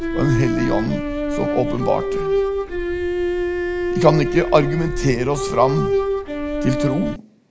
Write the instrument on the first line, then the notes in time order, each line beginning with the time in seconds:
viola
0.00 E4
0.88 D4
1.78 G4
2.69 F4
5.34 G4
6.27 D4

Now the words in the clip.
Det var Den hellige ånd som åpenbarte. Vi kan ikke argumentere oss fram til tro.